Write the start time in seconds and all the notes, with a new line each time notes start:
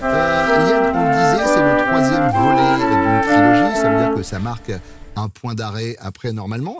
0.00 C4 G4 E5
0.45 A#3
0.93 A3 A4 F5
1.36 B3 D4 G4 D5
1.85 C4 E5
2.08 D4 F5
2.31 C3 E4 C5 G5
2.57 A#4
2.76 C#4 A4 A5
3.04 G5
3.22 D4 F5
3.70 A3 C#4 E5